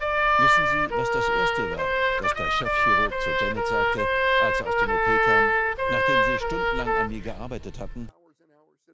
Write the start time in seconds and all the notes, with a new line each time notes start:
0.00 D5
0.90 A#4
1.77 C5
2.23 D5
2.34 D#5
2.65 D5
3.10 C5
3.55 A#4
3.97 C5
4.65 A#4
4.87 A4
5.77 C5
6.40 A#4
6.85 A4